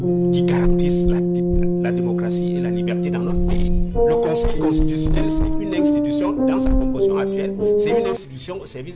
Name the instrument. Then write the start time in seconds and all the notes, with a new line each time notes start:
tuba
0.00 F3
3.94 A#3
4.54 D#3
5.15 D#4
5.75 D4
6.37 C4
6.97 G3
7.58 G#3
7.88 A#3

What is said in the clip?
qui garantisse la, démocratie et la liberté dans notre pays. Le Conseil constitutionnel, c'est une institution, dans sa composition actuelle, c'est une institution au service